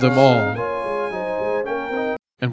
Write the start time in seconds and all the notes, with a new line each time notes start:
0.00 C#4 G#4 F5
0.27 C4 D#4
0.55 A#3 F4 C#5 G#5
0.83 G#3
1.10 F#3 D#4 C5
1.39 G#3
1.63 A#3 C#4 A#4 G5
1.89 C4 D#4